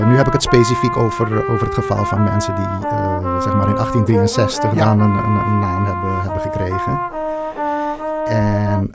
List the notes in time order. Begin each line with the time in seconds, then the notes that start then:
0.00 E4
0.46 F4
1.30 G4
1.96 F4
2.16 E4
2.81 D4
3.22 C4
4.10 A#3
4.31 C4
4.53 D4
4.75 D#4
4.98 F4
6.27 D#4
6.69 F4
7.12 D#4
7.56 D4
7.98 D#4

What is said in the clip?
nu heb ik het specifiek over, over het geval van mensen die eh, zeg maar in 1863 Ja. dan een, een, een naam hebben, hebben gekregen. En